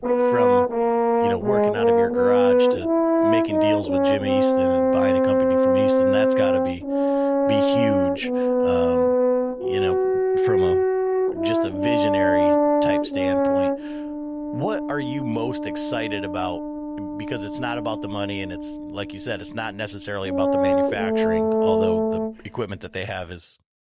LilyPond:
\new Staff \with { instrumentName = "horn" } { \time 4/4 \tempo 4 = 86 b4 ais4 gis8 ais8 b4 | e'4 dis'8 cis'8 c'2~ | c'4.~ c'16 cis'2 b16~ | b4.~ b16 fis'2~ fis'16~ |
fis'16 e'8 d'2 cis'4 d'16~ | d'1~ | d'1~ | d'4 cis'4 a2 | }